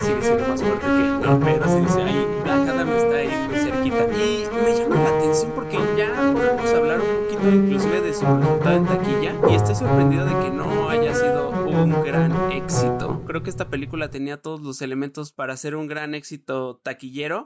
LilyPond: \new Staff \with { instrumentName = "double bass" } { \time 4/4 \tempo 4 = 146 gis8 ais8 c'8 gis8 cis'4 cis8 dis8 | f8 fis8 gis4 cis'8 c'8 ais4 | dis'8 d'8 c'8 ais8 gis4 ais4 | dis2 gis4 cis'8 b8 |
ais4 gis4 g4 gis4 | cis8 dis8 f8 fis8 gis4 gis,4 | cis4 fis4 gis8 ais8 b4 | fis8 e8 dis8 e8 fis4 b,4 | }